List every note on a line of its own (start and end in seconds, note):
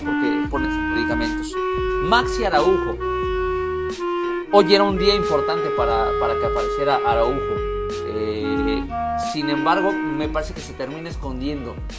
0.00 0.49 D4
0.51 1.49 D#4
1.49 2.47 F#4
2.48 2.96 F4
2.96 3.95 F#4
3.96 4.45 F4
4.46 4.93 D#4
4.93 8.37 G#4
8.38 8.87 C#4
8.87 9.36 A#3
9.37 10.35 D#4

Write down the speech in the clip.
Porque pones medicamentos. Maxi Araujo. Hoy era un día importante para, para que apareciera Araujo. Eh, sin embargo, me parece que se termina escondiendo,